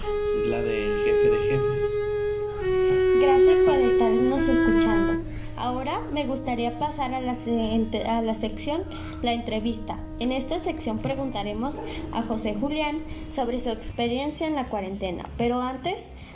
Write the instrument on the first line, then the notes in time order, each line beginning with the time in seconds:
viola
0.02 G#4
2.60 F#4
4.35 E4
5.20 D#4